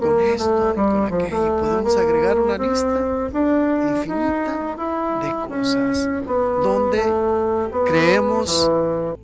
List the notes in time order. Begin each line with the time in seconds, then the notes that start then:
0.00 A#3
0.37 A3
0.75 G3
1.09 F3
1.30 A3
1.83 A#3
2.57 C4
3.33 D4
4.07 D#4
4.77 E4
5.49 C#4
6.26 B3
6.95 A3
7.71 B3
8.45 E3